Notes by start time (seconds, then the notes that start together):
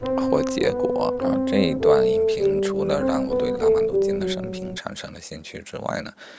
0.02 C4
0.61 B3
1.20 C4
1.80 A3
2.38 G3
2.99 C4
3.30 B3
3.60 A3
3.91 G3
4.19 F#3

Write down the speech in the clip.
或结果。而这一段影评除了让我对拉马努金的生平产生了兴趣之外呢，